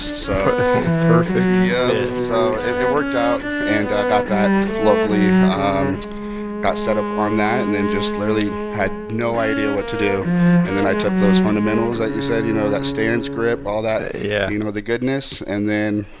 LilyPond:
\new Staff \with { instrumentName = "cello" } { \time 4/4 \tempo 4 = 141 d'8 cis'8 b4 e4 fis4 | b,2 b4 cis'4 | d'4 b4 g4 a4 | fis4 cis4 gis2~ |
gis1~ | gis2 cis'4 ais4 | f4 ais8 gis8 fis4 gis4 | cis1 | }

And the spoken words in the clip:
So. Perfect. Yeah, so it, it worked out, and uh, got that locally. Um, got set up on that, and then just literally had no idea what to do. And then I took those fundamentals that you said, you know, that stance, grip, all that, Uh, yeah. you know, the goodness, and then